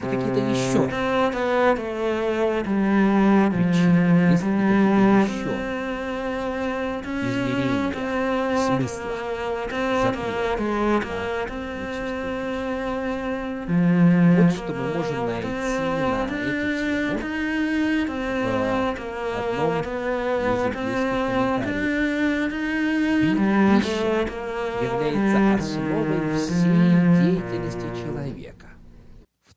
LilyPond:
\new Staff \with { instrumentName = "cello" } { \time 4/4 \tempo 4 = 68 c4 c'8 b8 a4 g4 | f4 g4 c'2 | cis'4 c'4 ais4 c'8 ais8 | gis8 ais8 c'2~ c'8 f8~ |
f8 ais4 c'4 d'4 dis'8~ | dis'8 c'4 ais4 b4 c'8~ | c'8 d'4 dis'4 g8 a8 ais8~ | ais8 g8 dis4 f4 ais,4 | }